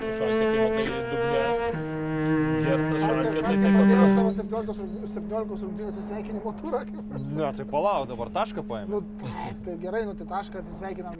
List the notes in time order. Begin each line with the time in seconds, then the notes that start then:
0.00 A3
0.88 A#3
1.72 D#3
3.45 G3
4.29 G#3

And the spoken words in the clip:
su šalkė, kai matai dugne, Herta šalkė, tai taip pradėjo atrodo. savo 17, rung- 17 rungtynės sveikinimo turą. Ne, tai palauk, dabar tašką paėmė. Nu, tai, tai gerai, nu tai tašką atsisveikinant